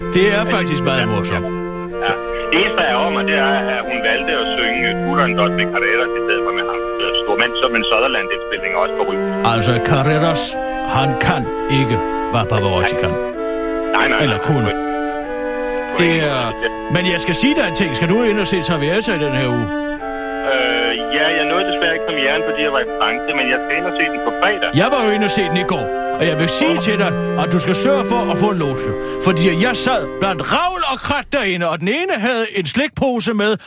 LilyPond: <<
  \new Staff \with { instrumentName = "flute" } { \time 4/4 \tempo 4 = 63 c''2 d''4 dis''4 | f''4. dis''8 d''2~ | d''4 e''4 f''4 g''4 | a''4 d''4 e''4 fis''4 |
gis''4 a''2.~ | a''4 g''4 f''4 e''4 | f''2 g''4 f''8 dis''8 | d''2 c''2 | }
  \new Staff \with { instrumentName = "clarinet" } { \time 4/4 a'2 ais'2 | c''4 ais'8 a'8 ais'2~ | ais'2 c''8 d''8 c''8 ais'8 | a'4 b'4 a'2 |
b'4 cis''2. | d''4 e''4 d''4 cis''4 | d''2. c''4~ | c''4 b'4 g'2 | }
  \new Staff \with { instrumentName = "viola" } { \time 4/4 f'2. g'4 | c'4 f'2.~ | f'4 g'4 f'8 d'8 dis'4 | e'4 fis'4 e'4 d'4~ |
d'4 e'2. | d'4 a'2.~ | a'2 g'2 | gis'4 g'8 f'8 dis'2 | }
  \new Staff \with { instrumentName = "cello" } { \time 4/4 f2 ais8 a8 g4 | a4 f4 ais2~ | ais4 a8 g8 a8 b8 c'4 | cis'4 b4 cis'4 d'4 |
b4 a2. | d'4 cis'4 d'4 a4 | d'2 b4 c'4 | f4 g4 c2 | }
>>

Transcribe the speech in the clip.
Det er faktisk meget morsomt. Ja. Det eneste, der er over mig, det er, at hun valgte at synge Turandot med Carreras i stedet for med ham. Stor, men, så, men Sutherland-indspilning er også forrygende. selvfølgelig. Altså, Carreras, han kan ikke, hvad Pavarotti kan. Nej, nej, Eller nej, kunne. nej. På Det er... Men jeg skal sige dig en ting. Skal du ind og se Traviata i den her uge? Øh, ja, jeg nåede desværre ikke premieren, fordi jeg var i Frankrig, men jeg skal ind og se den på fredag. Jeg var jo inde og se den i går, og jeg vil sige til dig, at du skal sørge for at få en loge. Fordi jeg sad blandt ravl og krat derinde, og den ene havde en slikpose med,